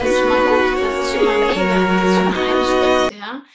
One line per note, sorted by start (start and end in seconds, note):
0.00 0.77 B3
0.00 0.78 D#4
0.00 1.18 F#4
0.00 0.75 B4
0.75 1.54 A#3
0.75 1.56 C#4
0.75 2.31 C#5
1.18 1.55 G#4
1.54 2.32 F#3
1.54 2.32 F#4
1.54 2.33 A#4
2.32 3.09 B3
2.32 3.09 D#4
2.32 3.09 F#4
2.32 3.09 D#5